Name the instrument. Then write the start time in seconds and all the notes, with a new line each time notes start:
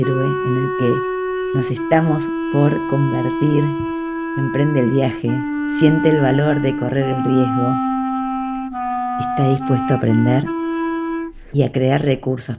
clarinet
0.00 F#4
1.74 E4
5.24 D4
6.97 C4
8.71 B3
9.58 C4
10.06 D4
10.43 E4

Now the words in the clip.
héroe en el que nos estamos por convertir, emprende el viaje, siente el valor de correr el riesgo, está dispuesto a aprender y a crear recursos